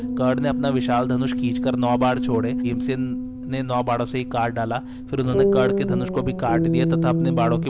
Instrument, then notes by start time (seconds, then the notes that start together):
tuba
0.00 B3
5.32 G3
5.87 F#3
6.47 E3